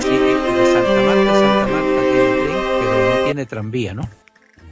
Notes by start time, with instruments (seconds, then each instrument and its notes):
0.00 cello C4, viola D#4, violin G4 D#5
0.41 viola F4, violin C5
0.85 cello G3, viola G4, violin D5
1.24 violin B4
1.64 viola D#4, violin G4 C5
1.70 cello C4
2.47 viola G4, violin C5 D#5